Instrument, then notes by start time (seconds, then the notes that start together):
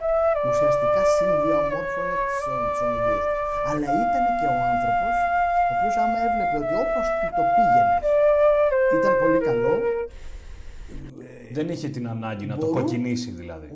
flute
0.00 E5
0.34 D5
1.70 C#5
2.39 D5
3.85 F5
6.60 E5
7.31 F5
8.01 D5
8.70 C5
9.40 A#4